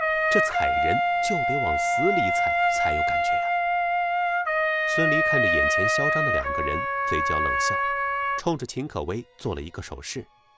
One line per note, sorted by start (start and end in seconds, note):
0.00 0.49 D#5
0.52 4.45 F5
4.45 6.42 D#5
6.43 8.40 C#5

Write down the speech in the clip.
这踩人就得往死里踩才有感觉呀。”孙离看着眼前嚣张的两个人，嘴角冷笑，冲着秦可薇做了一个手势。